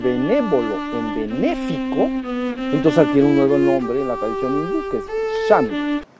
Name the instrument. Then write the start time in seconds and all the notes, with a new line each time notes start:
viola
0.00 D4
1.29 C4
2.23 B3
2.56 C4
2.84 D4
3.20 E4
3.48 F4
3.81 G4
5.08 A4
5.69 D4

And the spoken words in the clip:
benévolo en benéfico, entonces adquiere un nuevo nombre en la tradición hindú, que es Shambhu.